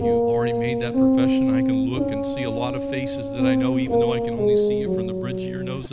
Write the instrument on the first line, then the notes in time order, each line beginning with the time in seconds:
tuba
0.00 A#3
0.93 C4
1.96 C#4
3.38 C4
3.89 A#3
4.36 G#3
4.85 F#3